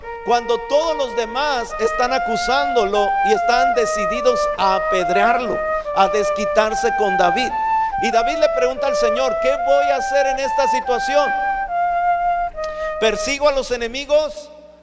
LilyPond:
\new Staff \with { instrumentName = "flute" } { \time 4/4 \tempo 4 = 144 ais'1 | dis''4 f''2 g''4 | f''4 dis''4 d''4 dis''4 | f''4 dis''4 d''2 |
g''2 a''4 g''8 f''8 | e''4 d''4 e''4 f''4 | g''4 a''4 g''2 | f''2 dis''2 | }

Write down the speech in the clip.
Cuando todos los demás están acusándolo y están decididos a apedrearlo, a desquitarse con David. Y David le pregunta al Señor, ¿qué voy a hacer en esta situación? ¿Persigo a los enemigos?